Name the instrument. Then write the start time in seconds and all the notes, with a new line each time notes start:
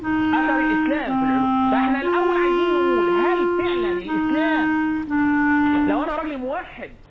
clarinet
0.00 D#4
1.06 C4
2.01 F4
4.05 D#4
5.06 D4